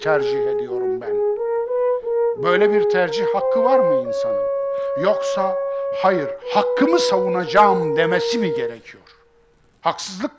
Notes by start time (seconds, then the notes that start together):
0.00 G#4
0.66 F#4
1.04 G#4
1.37 A#4
1.67 B4
2.03 A#4
2.35 G#4
3.04 A#4
3.37 C5
4.04 C#5
6.42 B4
7.43 A#4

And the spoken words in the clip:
tercih ediyorum ben. Böyle bir tercih hakkı var mı insanın? Yoksa hayır, hakkımı savunacağım demesi mi gerekiyor? Haksızlık